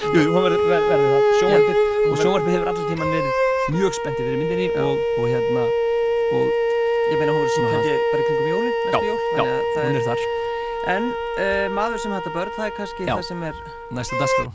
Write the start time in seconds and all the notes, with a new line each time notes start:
0.00 G#4
2.97 C5
3.72 A#4
14.08 C5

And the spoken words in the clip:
Jú, hún verði, verði, verði það. Hún og sjónvarpið hefur allir tíman verið mjög spenntið fyrir myndinni og, og hérna og Ég meina hún verður sínt ég bara kringum jólin, næstu jól þannig að En uh, maður sem hætta börn, það er kannski Já. það sem er næsta dagskrá.